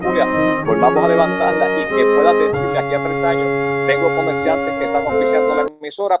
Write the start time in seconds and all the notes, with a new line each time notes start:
0.00 F#3 C4 D#4 D#5
0.33 D#3
0.62 F3 C#4 G#4 C#5
0.95 D#5
1.25 F#3 A#4
1.88 G#3 C4 G#4
2.52 C#3 C#4 F5
4.43 C#4
4.76 A#4
5.06 A3 C4 C5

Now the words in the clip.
Julia, volvamos a levantarla y que puedas decirle aquí a tres años, tengo comerciantes que están auspiciando la emisora